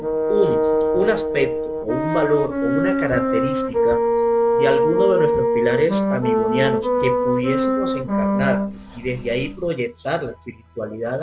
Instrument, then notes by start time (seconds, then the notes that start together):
bassoon
0.00 D#3
1.87 D#4
2.49 C#4
3.10 C4
3.73 A#3
5.87 G3
6.20 A3
6.81 B3
7.41 C4
8.07 G3